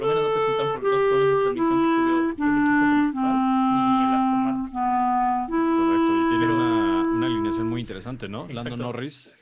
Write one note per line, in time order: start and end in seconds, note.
0.00 0.78 A4
0.81 1.54 G4
1.54 2.32 E4
2.38 3.12 D4
3.12 4.68 C4
4.71 5.48 B3
5.48 7.82 E4